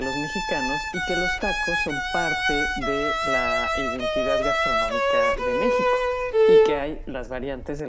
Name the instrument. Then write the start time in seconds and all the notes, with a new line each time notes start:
violin
0.00 A5
0.93 F#5
1.41 G#5
1.89 F#5
2.81 E5
3.99 D#5
4.43 E5
4.90 C#5
5.38 B4
6.31 A4